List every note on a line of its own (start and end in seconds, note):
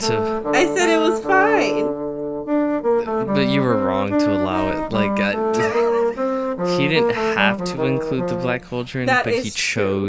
0.00 0.41 A3
0.43 0.78 D3
0.78 1.19 A3
1.23 2.45 D3
2.45 2.82 D4
2.82 3.03 A#3
3.05 3.25 A3
3.26 3.66 G3
3.66 4.06 C4
4.09 4.50 D4
4.50 4.91 D#4
4.91 5.31 G3
5.31 5.71 A3
5.71 6.12 A#3
6.16 6.57 C4
6.57 6.93 F3
6.93 7.14 A#3
7.14 7.35 A3
7.37 7.57 G3
7.57 7.76 F3
7.76 8.17 D#3
8.17 8.58 F3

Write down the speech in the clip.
to I said it was fine. But you were wrong to allow it. Like, I, he didn't have to include the Black Cauldron, That but he is true.